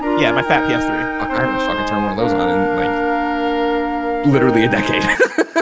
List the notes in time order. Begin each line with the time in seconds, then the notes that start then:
0.00 D4 F4 A#4 A#5
0.23 G#5
0.44 D#4 G5
1.28 C4 C5
1.72 G#3 G#5
2.15 A#3 D4 A#4 F5
4.30 D#3 D#4 G5
4.73 G#3 C5 G#5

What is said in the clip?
Yeah, my fat PS3. Fuck, I haven't fucking turned one of those on in like literally a decade.